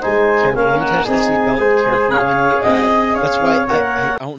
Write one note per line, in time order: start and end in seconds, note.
0.00 0.54 G#3
0.00 0.53 D#4
0.00 0.52 C5
0.00 0.55 G#5
0.54 1.06 A#3
0.54 1.06 C#4
0.54 1.04 A#4
0.54 0.79 F5
0.79 1.05 F#5
1.04 1.59 C4
1.04 1.57 D#4
1.04 1.56 G#4
1.04 2.12 G#5
1.57 2.11 G#3
1.57 3.66 G#4
1.57 2.11 C5
2.11 2.63 C#4
2.11 2.62 C#5
2.11 2.61 F5
2.61 3.16 C4
2.61 3.13 D#5
2.61 3.14 D#5
3.14 3.41 C#4
3.14 4.18 C#5
3.14 3.67 F5
3.41 3.67 C4
3.67 4.18 A#3
3.67 4.18 A#4
3.67 4.18 F#5